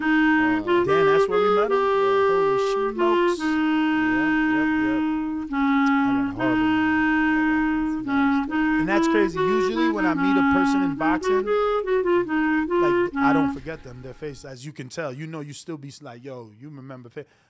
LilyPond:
\new Staff \with { instrumentName = "clarinet" } { \time 4/4 \tempo 4 = 142 dis'4. f'8 g'4 gis'4 | g'2. f'4 | dis'1~ | dis'4 cis'2 dis'4~ |
dis'2. cis'4 | dis'4 e'4 fis'4 e'8 dis'8 | cis'2 dis'8 fis'8 gis'4 | fis'8 f'8 dis'4 f'4 cis'4 | }